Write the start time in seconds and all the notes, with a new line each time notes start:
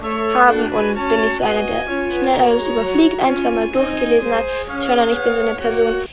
0.00 A3 A4 C#5 E5
0.45 D4 F#4 A4 F#5
0.71 B4 G#5
0.94 C#4 C#5 A5
1.40 B3 D#5 G#5
1.85 C#4 F4 C#5
2.09 B3
2.31 A#3 F#4 A#5
2.58 G#3
2.81 F#3
3.24 C#4 F4 G#5
3.73 C4 D#4 D#5
4.17 G#3 G#4 C5
4.65 C#4 C#5 F5
5.09 B3
5.59 A#3 F#4 F#5